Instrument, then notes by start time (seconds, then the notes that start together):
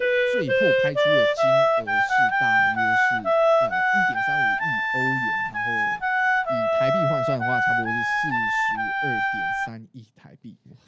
clarinet
0.00 B4
0.47 C5
0.94 D5
1.36 E5
1.86 G5
2.09 F#5
2.30 G5
2.75 F#5
3.23 E5
3.69 F#5
4.14 G5
4.59 A5
5.53 G#5
6.00 F#5
6.45 E5
7.38 F#5
7.84 G#5
8.30 A5
8.76 G5